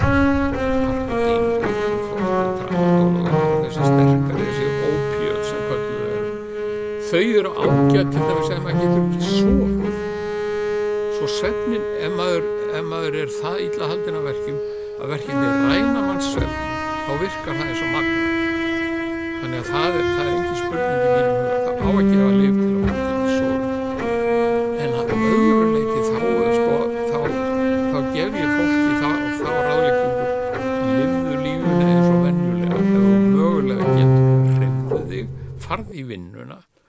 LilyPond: \new Staff \with { instrumentName = "double bass" } { \time 4/4 \tempo 4 = 55 cis'8 c'8 ais8 gis8 fis8 f8 dis8 cis8 | gis2. cis8 dis8 | f8 g8 gis2.~ | gis2 cis'4 dis'4 |
e'2 f'4 b4 | g4 c'4 ais4 a4 | ais4 c'4 d'4 b4 | c'4 f4 g4 c4 | }